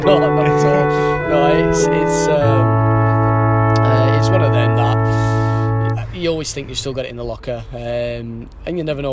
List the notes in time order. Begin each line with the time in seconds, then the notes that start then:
0.00 D3 F#4 A4 B4
1.19 E3 E4 G#4
1.81 D4
2.39 A2 C#4 E4 A4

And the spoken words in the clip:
No, not at all. no, it's it's um, uh, it's one of them that you always think you've still got it in the locker, um, and you never know